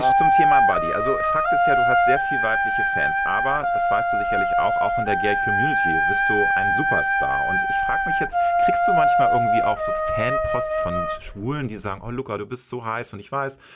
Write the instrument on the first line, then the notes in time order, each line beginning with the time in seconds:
flute
0.00 G5
0.73 D#5
1.45 F5
2.15 G5
3.60 F5
5.04 G5
8.31 F5
9.75 D#5